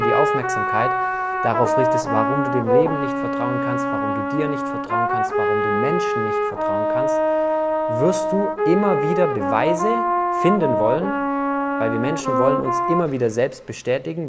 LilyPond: \new Staff \with { instrumentName = "trombone" } { \time 4/4 \tempo 4 = 147 gis'4 fis'2~ fis'8. e'16 | dis'4 cis'4. b8 cis'4~ | cis'1 | f'8 fis'8 gis'2. |
dis'1~ | dis'4 gis'2 cis'8 dis'8 | f'2 dis'4 cis'4~ | cis'2 c'4 f'4 | }